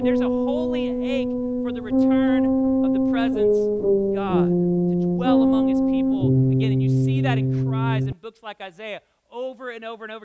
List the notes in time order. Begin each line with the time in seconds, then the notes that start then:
0.00 B3
1.90 C4
3.33 G#3
3.82 G3
4.29 F3
5.23 C4
6.22 C3